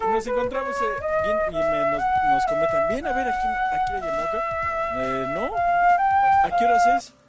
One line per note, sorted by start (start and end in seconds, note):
0.00 0.24 A4
0.26 0.51 B4
0.51 1.00 C#5
1.00 1.50 D#5
1.52 1.98 E5
1.98 2.46 F#5
2.46 2.96 E5
3.01 4.00 F#5
4.00 5.50 E5
5.52 5.97 F5
5.97 6.47 G5
6.50 7.00 F5